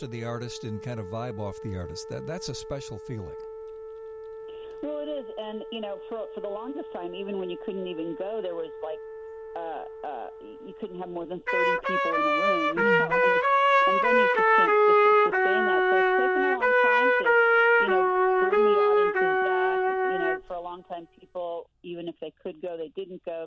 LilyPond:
\new Staff \with { instrumentName = "trumpet" } { \time 4/4 \tempo 4 = 94 a'1~ | a'1~ | a'1~ | a'1~ |
a'2 b'8 cis''8 d''4 | ais'8 b'8 cis''4 b'8 a'8 gis'4 | fis'2 b'4 ais'4 | fis'4 gis'4 fis'2 | }